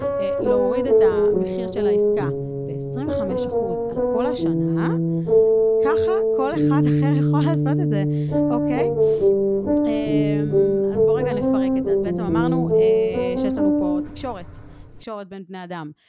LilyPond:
\new Staff \with { instrumentName = "tuba" } { \time 4/4 \tempo 4 = 137 cis'4 b4 a8 gis8 fis4 | gis4 cis2 cis'8 b8 | ais4 b4 e2 | a2. d4~ |
d2. d'4 | ais8 a8 g4 d'4 d4 | g4 a8 b8 c'4 g8 f8 | e4 a4 b8 c'8 d'4 | }